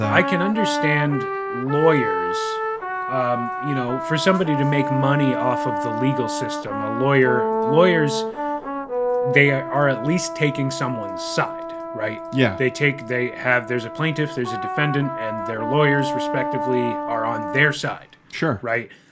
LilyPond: \new Staff \with { instrumentName = "trombone" } { \time 4/4 \tempo 4 = 108 cis'4 d'4 g'4 a'4~ | a'4 fis'2 e'4 | d'1 | cis'4 a2 d'8 cis'8 |
b4 e'2.~ | e'1~ | e'2 fis'4 e'4 | d'1 | }